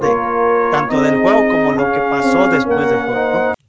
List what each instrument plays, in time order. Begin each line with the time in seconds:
0.00 tuba A#3, trombone F4, horn A#4, trumpet C#5
0.87 tuba C4, trombone D#4, horn G#4, trumpet D#5
1.77 tuba C#4, trombone C#4, trumpet F5
2.21 tuba C4
2.65 tuba A#3, horn A#4, trumpet F#5
3.10 trombone D#4, horn C5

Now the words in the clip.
de tanto del juego como lo que pasó después del juego, ¿no?